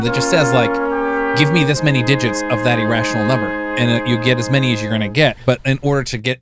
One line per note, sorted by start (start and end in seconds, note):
0.00 1.71 A#3
0.00 1.74 C#4
0.00 0.89 F4
0.00 1.72 C#5
0.89 1.75 G4
1.72 5.17 G#3
1.72 5.17 D#4
1.72 5.20 G#4
1.72 5.15 C5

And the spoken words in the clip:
that just says like give me this many digits of that irrational number and uh, you get as many as you're going to get. But in order to get